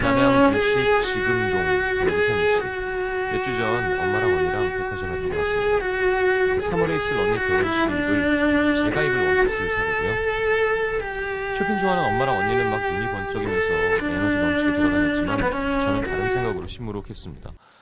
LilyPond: \new Staff \with { instrumentName = "cello" } { \time 4/4 \tempo 4 = 116 cis'4 gis'4 fis'2 | gis'4 fis'2.~ | fis'2~ fis'16 gis'4 fis'8.~ | fis'8. gis'16 a'16 gis'4 fis'8 e'8 d'8.~ |
d'4~ d'16 fis'4 a'4.~ a'16~ | a'4~ a'16 g'2~ g'8.~ | g'2 a'4 d'4~ | d'4. cis'16 b16 cis'4 fis'4 | }